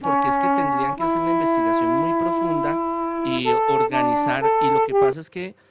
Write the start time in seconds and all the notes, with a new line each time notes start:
0.01 C#4
0.96 E4
3.43 A4
3.89 D4
4.40 A4
4.88 G4